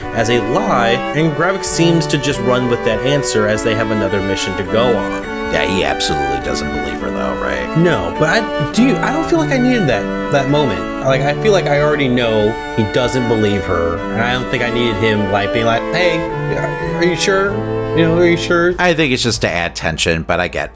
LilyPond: <<
  \new Staff \with { instrumentName = "violin" } { \time 4/4 \tempo 4 = 103 b'4. cis''8 d''2~ | d''2 e''4 fis''4 | e''8 fis''16 g''16 fis''4 g''4 fis''4 | e''2 d''4 e''4 |
fis''4 e''2 d''4~ | d''4 fis''2. | e''2 d''4 c''4 | b'2 a'2 | }
  \new Staff \with { instrumentName = "flute" } { \time 4/4 fis'4 g'4 a'2 | b'2 a'2 | b'4 a'4 g'4 fis'4 | b'4 a'2 g'4 |
fis'4 b'4 a'8 e'8 fis'4~ | fis'4 a'2 b'4~ | b'4 a'4. gis'8 a'4~ | a'4 gis'4 e'2 | }
  \new Staff \with { instrumentName = "cello" } { \time 4/4 d'4. e'8 fis'2 | g'4 fis'4 e'4 d'8 cis'8 | d'4 cis'4 d'2~ | d'4 cis'4 d'4 cis'4 |
d'2 cis'4 a4~ | a4 d'2.~ | d'4 cis'4 d'4 e'4 | f'4 e'8 d'8 c'2 | }
  \new Staff \with { instrumentName = "double bass" } { \time 4/4 b8 a8 g4 fis4 d4 | g8 a8 b4 cis'4 d'4 | g4 a4 b4 a4 | g4 a4 fis4 e4 |
d4 g4 a4 d4~ | d4 d'4. cis'8 b8 a8 | g4 a4 b4 a4 | d4 e4 a,2 | }
>>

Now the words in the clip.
as a lie, and Gravik seems to just run with that answer as they have another mission to go on. Yeah, he absolutely doesn't believe her though, right? No, but I do. You, I don't feel like I needed that that moment. Like I feel like I already know he doesn't believe her, and I don't think I needed him like being like, "Hey, are you sure? You know, are you sure?" I think it's just to add tension, but I get